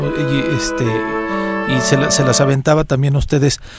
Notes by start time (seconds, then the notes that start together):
0.00 G#3 E4 B4
0.83 A3 A4 C#5
1.28 G3
1.67 F#3 A3 D5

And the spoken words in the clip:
y, este, y se, se las aventaba también ustedes.